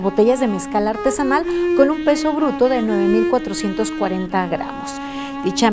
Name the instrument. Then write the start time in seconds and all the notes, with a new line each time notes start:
viola
0.02 C#4
0.93 G#4
1.18 F#4
1.43 F4
1.90 D#4
2.39 C#4
2.64 D#4
2.88 F4
3.34 D#4
4.29 C#4